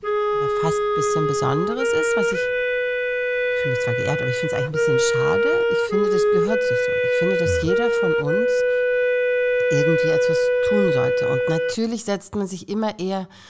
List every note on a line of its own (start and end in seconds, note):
0.02 1.76 G#4
1.76 2.33 A#4
2.33 4.68 B4
4.73 5.89 A#4
5.89 6.47 G#4
6.47 7.65 B4
7.65 8.24 A#4
8.24 11.75 B4